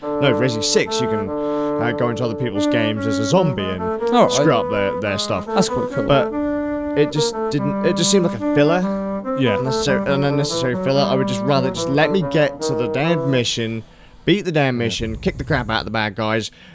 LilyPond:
\new Staff \with { instrumentName = "bassoon" } { \time 4/4 \tempo 4 = 143 d2 a4 d4~ | d2 d'4 cis'4 | fis8 gis8 a8 ais8 b2 | gis4 a8 b8 cis'8 a8 d'4~ |
d'4 ais8 a8 g2 | d'4 g4 c'8 b8 a8 g8 | fis8 d8 e8 fis8 g4. fis8 | e8 d8 cis4 dis4 e4 | }